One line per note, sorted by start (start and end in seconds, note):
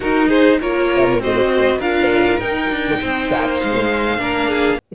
0.00 0.59 D#4
0.00 0.61 D#4
0.00 0.28 F#4
0.00 0.29 A#4
0.28 0.58 G#4
0.28 0.59 C5
0.61 1.19 A#3
0.61 1.21 F4
0.61 1.21 A#4
0.61 1.21 C#5
1.19 1.79 C4
1.19 1.81 F#4
1.19 1.78 C5
1.19 1.80 D#5
1.78 2.39 D4
1.78 2.40 F4
1.78 2.98 A#4
1.78 2.40 F5
2.39 2.69 D#4
2.39 4.18 D#4
2.39 3.59 G5
2.70 3.00 D4
3.00 3.31 C4
3.00 4.19 C5
3.31 3.61 A#3
3.59 4.19 G#3
3.59 4.79 F5
4.18 4.79 A#3
4.18 4.78 D4
4.18 4.48 A#4
4.48 4.78 G#4